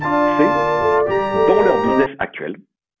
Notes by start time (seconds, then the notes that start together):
0.00 D4 F4 D5 A5
0.54 A#3
0.80 A3
1.05 G3 G4 A#5
1.34 A3
1.58 A#3
1.84 C4 D#5